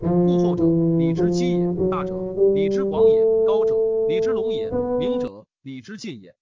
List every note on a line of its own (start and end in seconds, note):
0.02 0.57 F3
0.57 1.16 E3
1.17 1.76 F3
1.78 2.36 F#3
2.36 2.94 G3
2.94 4.71 A3
4.71 5.28 B3